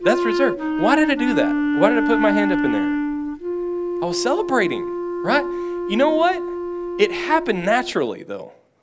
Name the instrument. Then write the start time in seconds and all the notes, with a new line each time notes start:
clarinet
0.00 F4
0.56 D#4
1.14 D4
3.36 F4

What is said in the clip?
That's reserve. Why did I do that? Why did I put my hand up in there? I was celebrating, right? You know what? It happened naturally, though.